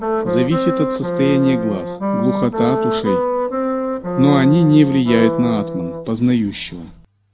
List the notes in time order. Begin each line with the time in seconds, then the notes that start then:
0.00 A3
0.24 F3
0.49 C4
1.01 F3
1.99 G3
2.51 A3
3.03 B3
3.50 C4
4.03 F3
5.04 E3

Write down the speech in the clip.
зависит от состояния глаз, глухота от ушей– но они не влияют на атман, познающего.